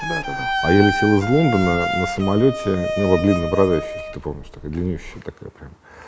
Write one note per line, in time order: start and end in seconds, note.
0.00 0.23 G#5
0.23 1.20 G5
1.20 2.19 F5
2.19 4.16 D#5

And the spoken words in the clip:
Да, да, да. А я летел из Лондона на самолете, у меня была длинная борода еще, если ты помнишь, такая длиннющая такая прям.